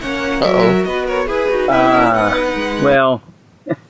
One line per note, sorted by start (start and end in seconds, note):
0.00 0.44 A#3
0.00 0.42 C#4
0.00 0.43 C#5
0.00 0.43 F#5
0.43 0.85 F#3
0.43 1.28 F#4
0.43 0.86 A#4
0.43 0.84 E5
0.84 1.27 B3
0.84 1.05 B4
0.84 1.05 D#5
1.05 1.26 A#4
1.05 1.28 C#5
1.26 1.48 E4
1.26 1.69 G#4
1.26 1.49 G#4
1.26 1.71 B4
1.49 1.69 D#4
1.49 1.70 F#4
1.69 2.11 C#4
1.69 2.12 E4
1.69 1.90 B4
1.69 2.13 E5
1.91 2.12 A#4
2.11 2.53 B3
2.11 2.96 D#4
2.11 2.96 B4
2.11 2.96 F#5
2.54 2.96 G#3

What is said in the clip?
Uh oh. Uh, well,